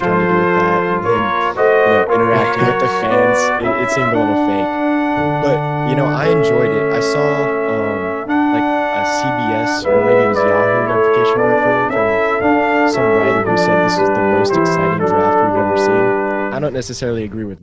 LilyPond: <<
  \new Staff \with { instrumentName = "trumpet" } { \time 4/4 \tempo 4 = 116 c''2 cis''4 dis''4 | cis''2 d''4 e''4 | fis''1 | e''1 |
fis''2. e''4 | d''4 cis''4 d''4 e''4 | f''4 e''4 d''4 b'4 | c''4 a'4 b'2 | }
  \new Staff \with { instrumentName = "horn" } { \time 4/4 a'2 ais'4 c''4 | ais'2 b'4 a'4~ | a'1~ | a'1~ |
a'2. b'4~ | b'4 a'4. gis'8 a'4~ | a'2. g'4~ | g'4 a'4 g'2 | }
  \new Staff \with { instrumentName = "trombone" } { \time 4/4 f'2. fis'4 | f'4 fis'2 e'4 | d'1 | cis'1 |
d'2. b4 | e'2 d'4 e'4 | d'4 cis'4 d'2 | e'4 d'2. | }
  \new Staff \with { instrumentName = "tuba" } { \time 4/4 f2 ais4 a4 | ais4 fis4 b4 cis'4 | d'2 d2 | a1 |
d'2. gis4~ | gis4 a4 b4 cis'4 | d'4 a8 g8 f4 g4 | e4 fis4 g2 | }
>>